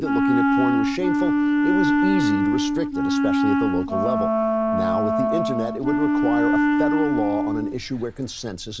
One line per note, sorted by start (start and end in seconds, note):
0.00 0.97 C#4
0.99 2.90 D4
2.90 3.87 C#4
3.87 5.80 A3
5.81 7.74 D4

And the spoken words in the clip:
that looking at porn was shameful, it was easy to restrict it, especially at the local level. Now, with the internet, it would require a federal law on an issue where consensus